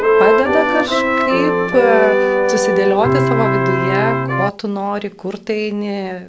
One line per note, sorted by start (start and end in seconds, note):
0.00 0.43 A3
0.00 0.45 E4
0.00 0.45 A4
0.00 0.45 C5
0.45 0.88 B3
0.45 0.86 D4
0.45 0.66 G4
0.45 0.87 D5
0.67 0.86 F4
0.86 1.71 C4
0.86 1.30 C4
0.86 1.29 E4
0.86 1.29 E5
1.29 1.71 F3
1.29 1.72 A4
1.29 2.99 D5
1.71 2.99 G3
1.71 3.00 B3
1.71 4.49 G4
3.01 4.49 C3
3.01 4.28 E4
3.01 4.27 C5
4.27 4.49 F4
4.27 4.49 D5